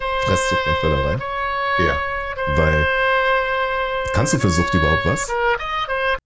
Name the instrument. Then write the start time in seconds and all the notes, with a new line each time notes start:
oboe
0.00 C5
1.19 C#5
2.36 C5
4.38 C#5
5.28 A#4
5.58 D#5
5.88 C5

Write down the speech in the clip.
Fresssucht und Völlerei? Ja. Weil, kannst du für Sucht überhaupt was?